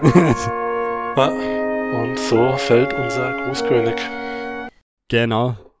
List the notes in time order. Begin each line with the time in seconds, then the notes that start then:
0.00 A#3 F4 A#4 C#5
1.15 C4 D#4 G#4 D#5
2.34 C#4 F5
3.51 A#3 A#4 F#5